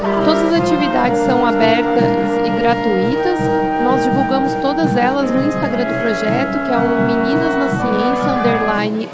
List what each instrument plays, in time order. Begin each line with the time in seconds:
0.00 bassoon G3, clarinet G4, oboe A#4, flute E5
0.52 bassoon F3, clarinet F4, oboe C5, flute F5
0.78 clarinet D#4
1.05 bassoon A#3, clarinet D4, oboe A#4
3.10 bassoon D#3, clarinet D#4, flute G5
5.18 bassoon C4, oboe G#4, flute D#5
5.67 bassoon C#4, clarinet C#4, flute E5
6.72 bassoon A#3, oboe F#4
7.76 clarinet B3, bassoon B3, flute D5
8.28 bassoon G#3, oboe G#4